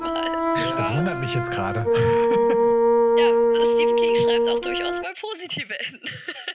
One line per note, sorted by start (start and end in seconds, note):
0.00 0.92 E4
0.93 1.84 F4
1.84 4.61 A#3
4.61 5.03 F4